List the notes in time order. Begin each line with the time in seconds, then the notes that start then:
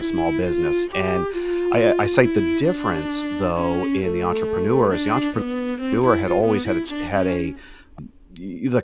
0.00 E4
0.43 F4
0.92 G4
1.32 F4
2.23 E4
2.63 D4
3.56 C#4
4.02 A3
4.91 D4
5.33 B3
5.78 C4
6.03 E4
6.26 F4
6.43 B3
6.65 E4
6.89 D4
7.11 C#4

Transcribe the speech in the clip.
a small business. And I, I cite the difference, though, in the entrepreneur is the entrepreneur had always had a, had a the